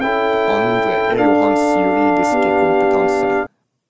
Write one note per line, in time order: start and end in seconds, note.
0.00 1.16 C#4
0.00 1.16 E4
0.00 2.32 A4
0.00 1.15 G5
1.16 2.30 D4
1.16 3.47 D4
1.16 3.47 F5
2.30 3.45 B3
2.30 3.47 G4